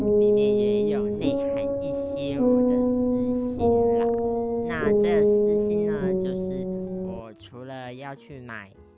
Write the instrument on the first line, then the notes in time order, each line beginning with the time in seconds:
tuba
0.00 G#3
1.22 C#4
2.38 B3
3.59 A#3
4.83 G#3
5.99 F#3